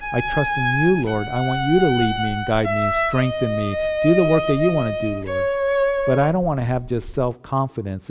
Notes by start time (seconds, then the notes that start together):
0.00 G#5
1.05 F#5
2.64 E5
3.13 D#5
5.26 C#5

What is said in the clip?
I trust in you, Lord. I want you to lead me and guide me and strengthen me. Do the work that you want to do, Lord. But I don't want to have just self confidence.